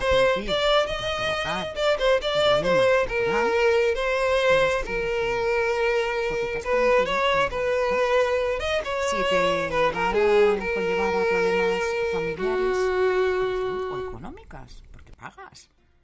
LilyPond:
\new Staff \with { instrumentName = "violin" } { \time 4/4 \tempo 4 = 136 c''4 d''4 dis''2 | d''8 c''8 d''4 c''4 ais'4~ | ais'4 c''2 ais'4~ | ais'2. b'4 |
cis''4 b'2~ b'8 dis''8 | cis''2 b'8 ais'8 gis'4 | ais'1 | fis'1 | }